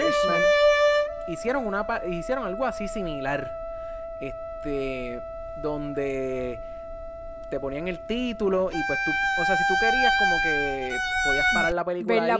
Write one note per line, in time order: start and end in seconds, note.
0.00 1.07 D5
1.07 8.71 E5
8.72 10.89 G5
10.89 11.71 F#5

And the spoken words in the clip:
Irishman hicieron una hicieron algo así similar. Este donde te ponían el título y pues tú, o sea, si tú querías como que podías parar la película Verla ahí.